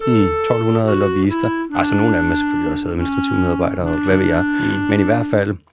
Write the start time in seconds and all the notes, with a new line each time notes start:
0.00 A4
0.84 F#4
1.27 E4
1.68 D4
2.95 C#4
3.82 D4